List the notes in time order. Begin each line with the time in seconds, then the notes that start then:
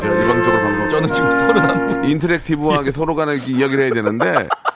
0.00 F3 F4 A4 C5
0.56 D#4
1.05 A#2 C#4 F4 A#4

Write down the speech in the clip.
좀저 예. 일방적으로 방송 저는 지금 31분. 인터랙티브하게 서로 간에 이렇게 이야기를 해야 되는데